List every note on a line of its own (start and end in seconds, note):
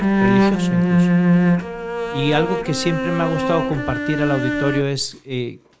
0.00 0.52 G3
0.52 1.59 F3
1.60 2.65 A#3
2.65 3.72 C4
3.75 4.82 D4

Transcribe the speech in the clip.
religioso incluso. Y algo que siempre me ha gustado compartir al auditorio es eh,